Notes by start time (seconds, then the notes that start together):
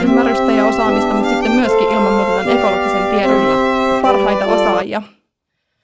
0.00 C4 G4 E5
0.85 B3 D4
1.23 F5
1.41 G5
1.61 A3 A4 C5 F5
2.42 B3 G4 D5
3.22 C4 C5 E5
4.03 G3 B4 D5
4.42 F4 A4